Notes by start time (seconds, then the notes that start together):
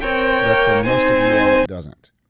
0.00 C4 A#4 C#5 G5
0.43 A#3
0.82 C4 D#4 C5 G#5